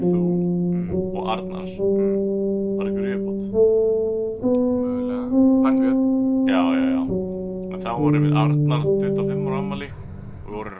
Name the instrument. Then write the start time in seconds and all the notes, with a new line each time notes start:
tuba
0.00 F3
0.90 F#3
1.77 G3
3.53 A3
4.42 B3
5.30 C4
7.08 F#3
7.96 D3
8.82 G3